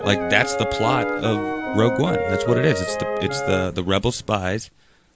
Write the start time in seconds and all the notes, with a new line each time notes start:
0.00 C4 G#4 D#5 G#5
0.20 F#5
0.40 C#4 C#5 F5
0.82 D4 B4
1.22 D#4 F#4 A#4 F#5
1.60 C4 D#4 C5
2.04 A#3 A#4 C#5 F5
2.24 G#3
2.45 F#3 D#5
2.85 G#3 G#4 C5
3.26 C#3 C#5 F5